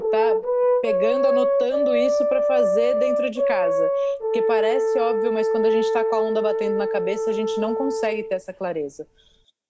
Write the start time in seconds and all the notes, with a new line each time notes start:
0.00 A4
0.43 B4
0.83 C#5
1.70 D5
3.35 C#5
4.20 A4